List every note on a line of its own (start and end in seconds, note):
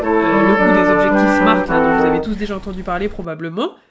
0.00 0.28 A3
0.00 0.56 E4
0.00 1.12 A4
0.00 0.58 C#5
0.31 0.58 G3
0.57 0.85 F#3
0.57 1.66 D4
0.57 1.11 D5
0.85 1.08 D3
1.08 1.36 G3
1.08 1.67 G4
1.08 1.66 B4
1.39 1.66 F#3
1.66 1.94 E3
1.66 2.21 C4
1.66 2.22 F#4
1.66 2.25 A4
1.97 2.25 D#3